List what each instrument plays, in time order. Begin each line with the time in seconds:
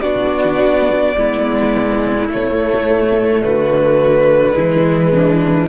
0.00 cello B3, viola D4, violin F#4 D5
1.16 cello G#3, viola B3, violin E4
2.28 viola A3, cello A3, violin C#5
3.42 cello D3, violin F#4 B4
4.51 viola G#3, violin E4
4.58 cello E3
5.13 violin D4